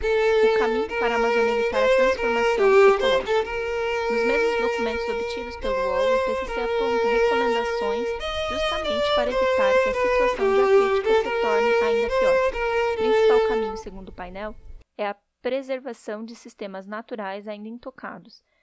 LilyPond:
\new Staff \with { instrumentName = "violin" } { \time 4/4 \tempo 4 = 139 a'2 ais'2 | c''4 ais'4 g'4 c''8 a'8 | ais'1~ | ais'4 c''2 ais'4~ |
ais'2. dis''4~ | dis''8 d''4 c''4. b'4 | g'4. a'8 ais'2 | c''4 ais'4 a'2 | }